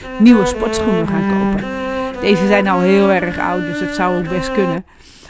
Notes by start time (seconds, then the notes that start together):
0.03 C4
0.27 B3
0.54 A3
1.05 G3
1.61 C4
2.14 B3
2.65 C#4
3.18 D4
4.25 C4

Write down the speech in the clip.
nieuwe sportschoenen gaan kopen. Deze zijn al heel erg oud, dus het zou ook best kunnen.